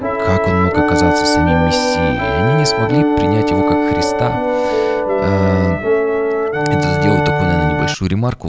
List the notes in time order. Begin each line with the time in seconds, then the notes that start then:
0.00 C#4 E4 A4 E5
0.70 D4 F#5
1.46 B3 B4 G5
2.17 C#4 E4 A4
2.87 D4 F#5
2.93 D4
3.99 C#4
4.34 B3 B4
4.70 A3
5.06 G3 E5
5.80 A3 C#4 A4
6.52 D3 D4 F#5